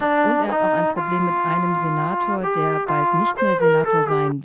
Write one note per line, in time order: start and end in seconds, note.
0.00 0.48 D4
0.50 0.96 D#4
0.96 2.40 F4
2.43 2.87 G4
2.87 3.35 F4
3.37 3.60 C5
3.60 3.84 A#4
3.84 4.07 A4
4.07 4.31 G4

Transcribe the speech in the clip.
Und er hat auch ein Problem mit einem Senator, der bald nicht mehr Senator sein